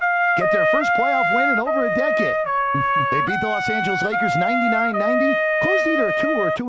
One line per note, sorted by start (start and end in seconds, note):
0.00 0.40 F5
0.40 0.80 D#5
0.80 1.63 F5
1.66 2.45 D#5
2.45 3.27 C#5
3.27 4.09 F#5
4.11 4.93 F5
4.93 6.57 D#5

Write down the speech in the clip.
get their first playoff win in over a decade. they beat the Los Angeles Lakers 99 90, closed either a two or a two